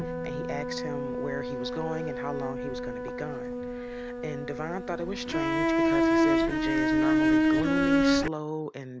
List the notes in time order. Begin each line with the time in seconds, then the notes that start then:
0.00 B3
5.30 E4
6.49 D#4
7.64 C#4